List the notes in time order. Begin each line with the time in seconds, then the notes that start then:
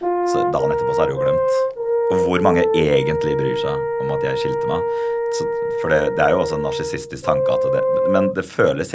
0.01 F4
0.56 A#4
1.15 C5
1.75 A#4
2.34 A4
2.88 A#4
7.22 C5